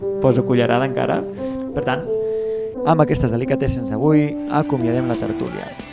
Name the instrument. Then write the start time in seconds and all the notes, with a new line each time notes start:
tuba
0.00 G3
1.37 C4
1.74 B3
2.05 A3
2.74 B3
3.44 C4
4.07 D4
4.78 E4